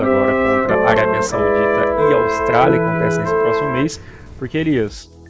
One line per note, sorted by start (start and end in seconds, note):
0.00 0.65 C4
0.00 0.67 G4
0.00 1.29 C5
0.00 0.68 E5
0.67 1.32 F#3
0.67 1.29 A3
0.67 0.95 D5
0.95 1.28 C5
1.29 1.95 G#3
1.29 3.87 E4
1.29 2.27 B4
1.29 1.95 D5
1.95 2.59 A3
1.95 2.61 C5
2.27 2.92 A4
2.60 3.24 E3
2.60 3.24 B4
2.93 3.23 G#4
3.23 3.89 A3
3.23 3.87 A4
3.23 3.89 C5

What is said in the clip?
agora contra Arábia Saudita e Austrália, que acontece nesse próximo mês, porque Elias,